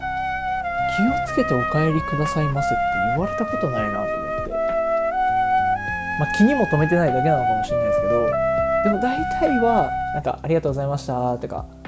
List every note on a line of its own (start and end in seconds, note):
0.00 0.63 F#5
0.63 1.26 F5
1.26 1.88 D#5
1.88 2.52 C#5
2.55 3.19 F5
3.20 4.47 D#5
4.49 5.11 E5
5.11 5.74 F#5
5.75 7.02 G#5
7.03 7.67 F#5
7.68 8.32 D5
8.32 8.92 E5
8.92 10.20 F#5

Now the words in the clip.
気をつけてお帰りくださいませって言われたことないなと思って。まあ気にも留めてないだけなのかもしれないですけどでも大体はなんか「ありがとうございました」とか